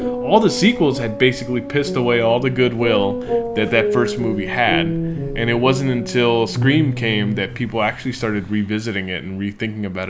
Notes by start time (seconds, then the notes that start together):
0.00 B3
0.92 C#4
1.84 F#3
2.79 B3
3.27 A#3
3.73 G#3
4.18 F#3
4.67 E3
5.14 C#3
5.63 F#3
6.54 B2